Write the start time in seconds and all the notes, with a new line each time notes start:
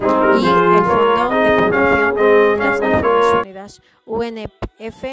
0.00 G#3 C4 D#4 G#4
0.20 G3 A#4
0.41 F3 F4 G#4 C5
0.85 A#3 A#4 C#5
1.28 C4 D#4 G#4 D#5
1.71 C#4 F5
2.15 G#3 C4 D#5
2.57 C#4 F5
2.81 C4 D#4 D#5
3.02 A#3 F4 A#4 C#5